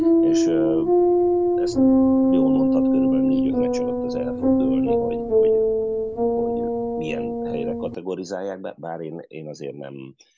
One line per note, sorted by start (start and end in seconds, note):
0.00 0.85 E4
0.85 1.74 F4
1.74 3.51 C4
3.53 4.41 B3
4.42 4.85 C4
4.85 5.29 A#3
5.29 6.15 A3
6.15 7.92 A#3